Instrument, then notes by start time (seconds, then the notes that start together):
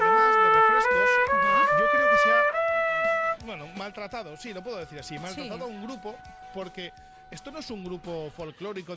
trumpet
0.00 A4
0.84 B4
1.27 C#5
1.66 D5
2.53 E5
3.36 F#5